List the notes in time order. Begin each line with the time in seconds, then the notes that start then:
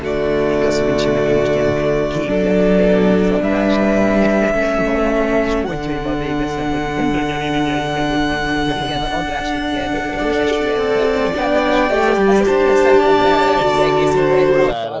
0.00 D3 A3 F#4 D5
2.26 F#3 D4 A4
3.40 G3 B4 E5
4.53 A3 C#4 A4
5.65 D3 D4 F#5
9.07 D4
10.18 A4 D5
10.77 C4
11.33 B3 D4 G5
11.90 A3 G4
12.17 G3
12.46 D4 C5 A5
13.00 D5
13.59 D3 F#4
14.15 C5